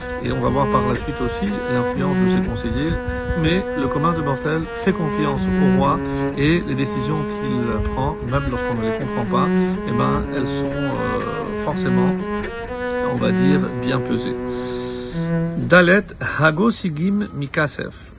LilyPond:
\new Staff \with { instrumentName = "cello" } { \time 4/4 \tempo 4 = 123 b8 ais8 gis4 ais4 b4 | fis4 b2.~ | b4. ais8 gis4 fis4 | cis4 gis2.~ |
gis4 cis'8 b8 a8 gis8 fis4 | gis4 cis4 cis'8 b8 ais8 gis8 | fis4 gis8 ais8 b4 fis4 | b,2. e4 | }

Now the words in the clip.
et on va voir par la suite aussi l'influence de ces conseillers, mais le commun de mortels fait confiance au roi et les décisions qu'il prend, même lorsqu'on ne les comprend pas, eh ben, elles sont euh, forcément, on va dire, bien pesées. Dalet Hagosigim Mikasef.